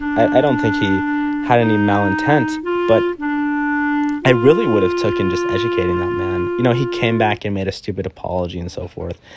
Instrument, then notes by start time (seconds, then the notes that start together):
clarinet
0.00 D4
1.58 D#4
2.62 F4
3.18 D4
4.21 F4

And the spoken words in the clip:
I, I don't think he had any malintent, but I really would have taken just educating that man. You know, he came back and made a stupid apology and so forth.